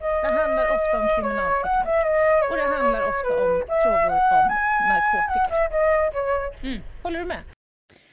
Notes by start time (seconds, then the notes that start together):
0.00 D#5
1.22 C#5
1.63 F#5
1.84 E5
2.03 D#5
2.41 C#5
3.23 B4
3.68 E5
4.09 F#5
4.48 G#5
5.27 F#5
5.49 E5
5.70 D#5
6.12 C#5